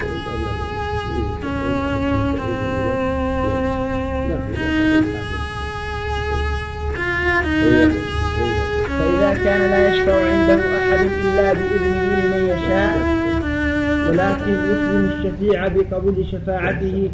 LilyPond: \new Staff \with { instrumentName = "cello" } { \time 4/4 \tempo 4 = 125 gis'2. cis'4~ | cis'4 c'2.~ | c'4. dis'4 gis'4.~ | gis'2~ gis'8 f'4 dis'8~ |
dis'8 gis'2 cis'4 fis'8~ | fis'4 e'4 fis'4 g'4 | fis'2 e'2 | d'4. cis'8 d'2 | }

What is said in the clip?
من باب لا بإذنه يشاء هم أهل التوحيد والإيمان نعم ما في ما حد حاجة فإذا كان فإذا كان فإذا كان لا يشفع عنده أحد إلا بإذنه لمن يشاء ولكن يكرم الشفيع بقبول شفاعته